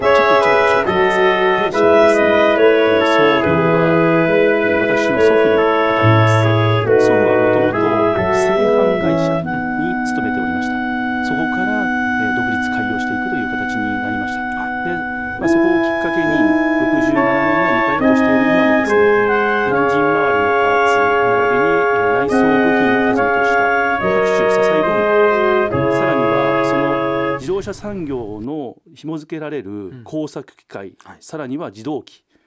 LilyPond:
<<
  \new Staff \with { instrumentName = "clarinet" } { \time 4/4 \tempo 4 = 70 e''4 dis''4 e''8 dis''8 cis''4 | b'2 cis''2 | b'4 e''2 fis''4~ | fis''1~ |
fis''2 gis''2 | a''4 gis''4. fis''8 f''4~ | f''2 fis''4 f''4 | dis''2 cis''2 | }
  \new Staff \with { instrumentName = "trumpet" } { \time 4/4 cis''8 b'8 a'4 b'4. a'8 | gis'4 b'4. a'4 gis'8 | fis'4 gis'8 a'8 b'2~ | b'1~ |
b'1 | cis''4 dis''4 c''4 cis''4~ | cis''2 dis''4 cis''4~ | cis''4 c''4 gis'2 | }
  \new Staff \with { instrumentName = "horn" } { \time 4/4 gis'4 fis'4 e'2~ | e'1 | dis'4 e'8 fis'8 b8 cis'8 dis'4~ | dis'1~ |
dis'2 e'2~ | e'4 dis'4 gis'2~ | gis'1 | ais'4 gis'8 fis'8 e'2 | }
  \new Staff \with { instrumentName = "tuba" } { \time 4/4 cis'4 fis4 gis4 a4 | e4 gis4 a4 a,4 | a4 gis8 fis8 gis8 e8 b4~ | b1~ |
b2 e'4 dis'4 | cis'4 c'4 gis4 cis'4~ | cis'2 c'4 cis'4 | fis4 gis4 cis2 | }
>>